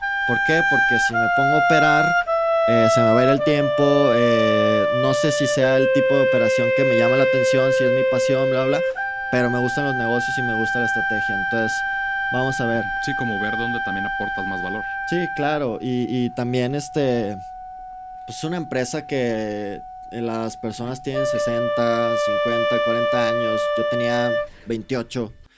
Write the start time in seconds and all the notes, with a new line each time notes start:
0.00 G5
1.12 F5
2.26 E5
3.37 D5
5.59 C5
8.94 G5
15.59 F#5
21.13 D5